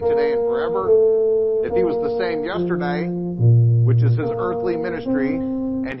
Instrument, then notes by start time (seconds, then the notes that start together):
tuba
0.00 A#3
0.84 A3
1.69 A#3
2.54 F3
3.38 A#2
4.22 A#3
5.05 C4